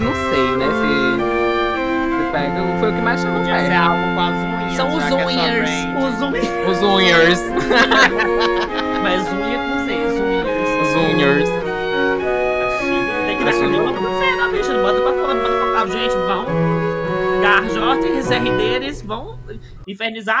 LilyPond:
<<
  \new Staff \with { instrumentName = "oboe" } { \time 4/4 \tempo 4 = 102 e''4 f''4 g''4. f''8~ | f''1~ | f''2~ f''8. cis''4~ cis''16~ | cis''8. c''4 cis''4 dis''4 f''16~ |
f''4~ f''16 fis''8 gis''2 fis''16~ | fis''8. gis''2. ais''16~ | ais''8. dis''4 e''4~ e''16 dis''4 | cis''2. b'4 | }
  \new Staff \with { instrumentName = "flute" } { \time 4/4 c''2 d''4 c''4 | a'1~ | a'2~ a'8. f'4~ f'16~ | f'4.~ f'16 ais'4 gis'4~ gis'16~ |
gis'8. ais'4 c''4 cis''8 b'8 ais'16~ | ais'8. dis''4 cis''2~ cis''16~ | cis''8. b'4~ b'16 cis''4 b'4~ | b'2 ais'4 fis'4 | }
  \new Staff \with { instrumentName = "viola" } { \time 4/4 g'4. f'4. e'4 | c'1~ | c'2~ c'8. ais4~ ais16~ | ais8. c'4 f'4 dis'4 cis'16~ |
cis'4.~ cis'16 dis'4 gis'4 fis'16~ | fis'4.~ fis'16 f'8 dis'8 f'4 fis'16~ | fis'1 | gis'4 fis'4 e'4 dis'4 | }
  \new Staff \with { instrumentName = "double bass" } { \time 4/4 c'4 a4 ais4 c'4 | f1~ | f2~ f8. ais4~ ais16~ | ais8. gis4 ais4 c'4 cis'16~ |
cis'8. ais4 gis4 f4 dis'16~ | dis'16 cis'8 b4 cis'8 b8 ais8 gis8 fis16~ | fis8. b4~ b16 ais4 b4 | e4 fis2 b,4 | }
>>